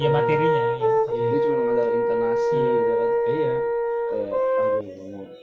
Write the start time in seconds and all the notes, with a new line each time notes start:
0.00 A#4
0.80 A4
1.09 A#4
4.30 C5